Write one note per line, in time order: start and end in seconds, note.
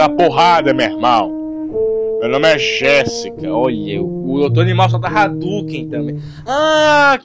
0.00 0.28 D4
0.28 0.56 A#3
0.56 1.68 D#4
1.71 2.80 A3
2.80 3.36 A#3
3.37 3.93 D#3
3.93 4.47 F3
4.47 5.03 A#2
5.06 5.89 D#3
5.89 6.17 D3